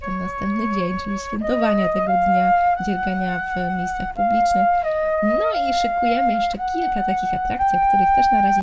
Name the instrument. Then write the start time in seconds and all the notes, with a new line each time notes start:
flute
0.01 C#5
1.40 D#5
2.07 F5
2.75 F#5
4.15 F5
4.83 D#5
5.52 F5
6.56 F#5
7.57 G5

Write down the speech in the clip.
ten następny dzień, czyli świętowania tego dnia, dziergania w miejscach publicznych. No i szykujemy jeszcze kilka takich atrakcji, o których też na razie